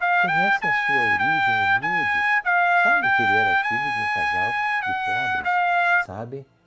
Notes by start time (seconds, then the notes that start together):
0.00 F5
0.27 G5
0.61 G#5
1.19 G5
1.81 G#5
2.44 F5
3.02 G5
3.63 G#5
4.82 F#5
5.44 F5